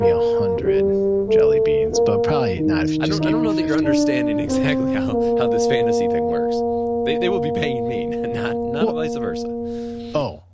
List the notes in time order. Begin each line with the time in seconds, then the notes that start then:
0.00 A#3
0.64 G3
1.27 A3
1.92 A#3
2.56 D#3
3.19 D#4
3.83 D4
4.48 C4
5.09 A#3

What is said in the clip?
me a hundred jelly beans, but probably not if you I don't. I don't know that you're understanding exactly how how this fantasy thing works. They they will be paying me, not not Well- vice versa. Oh,